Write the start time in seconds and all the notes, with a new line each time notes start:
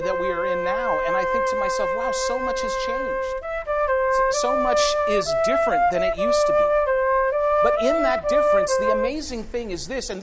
0.00 C5
3.41 E5
3.66 D5
3.87 C5
4.33 D5
5.25 E5
5.69 F5
5.93 E5
6.17 D5
6.86 C5
7.31 D5
7.76 E5
8.23 D5
8.67 C5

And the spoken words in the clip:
that we are in now, and I think to myself, wow, so much has changed. So much is different than it used to be. But in that difference, the amazing thing is this, and